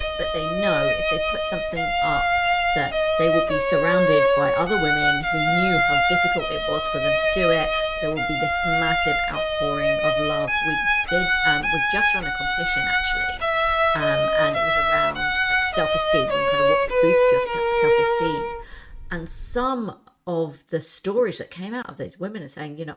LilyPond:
\new Staff \with { instrumentName = "violin" } { \time 4/4 \tempo 4 = 103 dis''2. f''4~ | f''4 dis''4 cis''2 | fis''4 f''2 dis''4~ | dis''2 f''2 |
dis''2 gis''4 fis''4 | gis''4 fis''2 e''4 | dis''4 e''4 fis''4 dis''4 | cis''4 b'4 ais'2 | }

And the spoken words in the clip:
But they know if they put something up that they will be surrounded by other women who knew how difficult it was for them to do it. There will be this massive outpouring of love. We did um, we've just run a competition actually um, and it was around like self-esteem and kind of what boosts your st- self-esteem. And some of the stories that came out of those women are saying you know